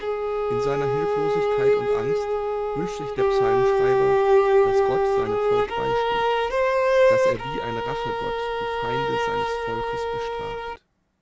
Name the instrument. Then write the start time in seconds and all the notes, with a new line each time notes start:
violin
0.00 G#4
3.16 G4
5.25 G#4
5.69 A#4
6.50 C5
7.38 A#4